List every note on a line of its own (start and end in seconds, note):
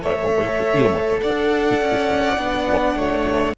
0.00 1.20 A3
0.00 2.35 A4
0.00 1.20 C#5
0.00 1.20 E5
1.20 1.81 D4
1.20 2.98 D5
1.20 3.54 F#5
1.81 2.37 C#4
2.37 2.95 B3
2.37 3.54 D4
2.95 3.54 A3
2.95 3.54 C#5